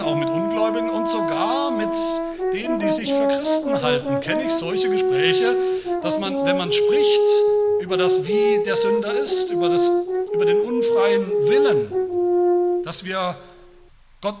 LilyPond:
\new Staff \with { instrumentName = "horn" } { \time 4/4 \tempo 4 = 149 e'1~ | e'2 fis'8 e'8 dis'8 cis'8~ | cis'8 dis'8 cis'8 b8 cis'8 dis'8 e'8 fis'8~ | fis'2~ fis'8 f'8 dis'8 cis'8~ |
cis'8 gis'2. fis'8~ | fis'8 gis'4 ais'4 gis'8 fis'8 f'8~ | f'4 fis'8 gis'4 ais'4. | gis'4. fis'8 f'2 | }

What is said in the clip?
auch mit Ungläubigen und sogar mit denen, die sich für Christen halten. Kenne ich solche Gespräche, dass man, wenn man spricht über das, wie der Sünder ist, über, das, über den unfreien Willen, dass wir Gott